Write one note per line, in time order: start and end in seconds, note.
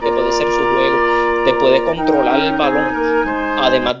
0.00 1.96 A#3
0.00 1.94 F4
0.00 1.96 D5
0.00 1.96 A#5
1.94 3.89 D#4
1.94 2.25 D#4
1.94 2.60 A#4
1.94 2.60 G5
2.25 2.58 C#4
2.60 2.92 C4
2.60 2.92 G#4
2.60 3.89 G#5
2.92 3.24 A#3
2.92 3.25 A#4
3.24 3.89 G#3
3.24 3.89 C5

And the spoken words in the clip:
que puede ser su juego. Te puede controlar el balón, además